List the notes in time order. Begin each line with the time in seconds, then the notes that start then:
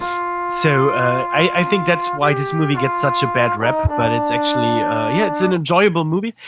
0.00 F4
2.21 G4
2.75 F4
3.63 D#4
3.88 D4